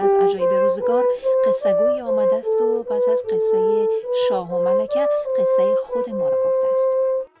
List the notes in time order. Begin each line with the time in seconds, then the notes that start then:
0.00 G4
0.38 C5
0.80 B4
1.22 C5
1.61 D5
2.05 C5
2.43 A4
2.86 B4
3.24 A4
4.03 B4
4.49 C5
4.88 D5
5.25 C5
5.88 B4
6.09 C5